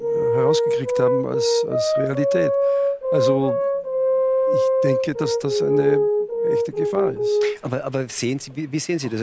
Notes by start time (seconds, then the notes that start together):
0.00 A#4
0.84 B4
1.30 A#4
1.68 D#5
2.12 C#5
3.01 C5
3.40 C#5
3.84 C5
5.14 A#4
5.42 G#4
6.28 A#4
6.73 G#4
6.93 G4
7.15 G#4